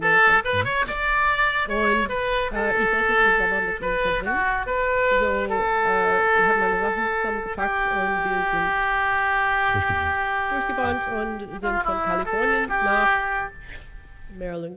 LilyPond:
\new Staff \with { instrumentName = "oboe" } { \time 4/4 \tempo 4 = 142 a'4 b'8 cis''8 d''2 | cis''4 b'4 a'2~ | a'4 b'4 fis'4 b'4~ | b'4 a'2.~ |
a'2 g'2~ | g'1~ | g'2.~ g'8 f'8 | e'4 a'4 g'2 | }